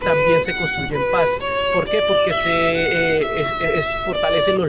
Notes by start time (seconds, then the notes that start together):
0.01 B4
0.45 F#5
0.93 B4
1.40 C#5
1.86 D5
2.29 E5
2.74 F#5
3.21 E5
4.12 D5